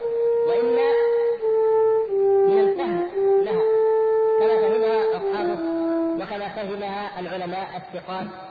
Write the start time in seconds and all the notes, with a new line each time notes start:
0.00 A#4
1.40 A4
2.08 G4
2.75 F4
3.12 G4
3.46 A4
5.20 G4
5.38 F4
5.55 E4